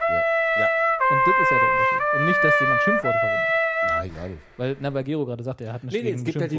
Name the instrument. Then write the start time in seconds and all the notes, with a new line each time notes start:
trumpet
0.00 E5
0.99 C5
1.99 D5
3.04 E5